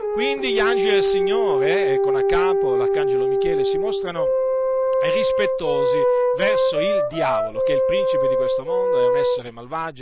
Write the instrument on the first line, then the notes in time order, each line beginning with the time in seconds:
horn
0.00 G#4
0.38 G4
4.15 C5
5.63 B4
6.38 C5
6.73 D5
7.12 E5
7.53 C5
8.65 B4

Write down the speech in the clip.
Quindi gli angeli del Signore, eh, con a capo l'arcangelo Michele, si mostrano rispettosi verso il diavolo, che è il principe di questo mondo, è un essere malvagio,